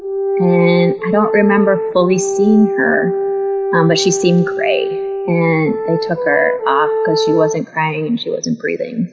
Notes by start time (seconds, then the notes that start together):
0.00 G4
0.97 A4
1.95 G4
5.64 A4
6.14 B4
6.59 A4